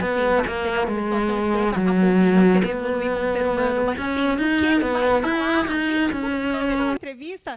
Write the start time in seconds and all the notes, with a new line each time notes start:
0.00 B3
0.46 A#3
0.87 G#3
1.75 F#3
2.64 B3
3.97 C#4
4.38 D#4
4.81 B3
5.23 E4
5.67 D#4
6.11 C#4